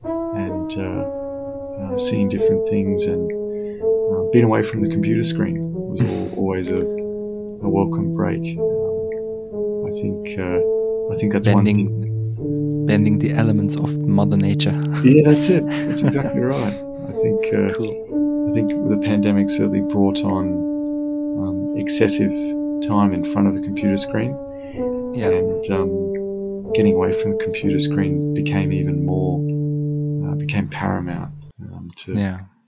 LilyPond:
\new Staff \with { instrumentName = "tuba" } { \time 4/4 \tempo 4 = 63 e'8 dis'8 cis'4 b8 a8 gis4 | a4 e4 fis4 gis4 | e4 a4 gis4 a4 | a,4 d2. |
d'4 cis'4 a4 d'4~ | d'1~ | d'4 cis'4 b8 a8 g4 | a4 d2. | }